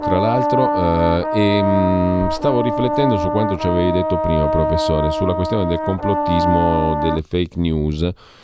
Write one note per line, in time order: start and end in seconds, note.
0.00 1.20 D4
1.21 2.39 D#4
2.39 3.58 D4
3.58 5.98 D#4
5.98 7.18 D4